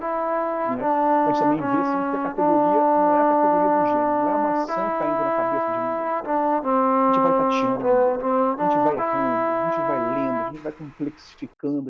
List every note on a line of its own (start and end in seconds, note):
0.00 0.78 E4
0.79 1.57 D4
1.57 2.35 C#4
2.35 4.68 D4
4.68 6.23 E4
6.24 6.63 D4
6.63 7.80 C4
7.80 8.19 B3
8.20 8.57 C4
8.57 8.96 D4
8.98 10.54 E4